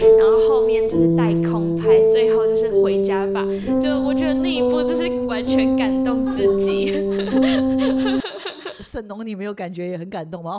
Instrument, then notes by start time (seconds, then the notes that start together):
tuba
0.00 A3
0.92 E3
1.82 A3
2.70 G3
3.66 C4
4.54 B3
5.45 C4
6.37 G3
7.31 C4